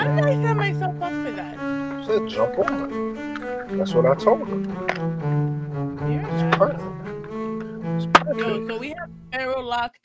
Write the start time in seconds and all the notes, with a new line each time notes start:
0.00 D3
1.02 D4
1.55 C#4
2.06 A3
2.33 B3
2.62 C#4
2.90 A3
3.16 D4
3.40 B3
3.67 G3
3.89 E3
4.19 A3
4.44 G3
4.72 F#3
4.95 E3
5.20 D3
5.72 C#3
5.99 D3
6.26 E3
6.78 F#3
7.03 G#3
7.29 A3
7.81 E3
8.31 A3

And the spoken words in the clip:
did I set myself up for that? said jump on. That's what I told her. You're an asshole. Perfect. It's perfect. Yo, so we have Sparrow locked